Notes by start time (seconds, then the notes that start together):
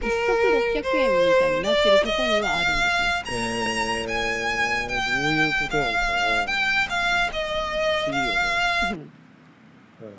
0.01 A#4
0.83 C5
1.63 D5
2.05 D#5
2.42 F5
3.25 A#5
4.08 G#5
4.88 G5
5.70 F5
6.46 G5
6.89 F5
7.32 D#5
8.12 F5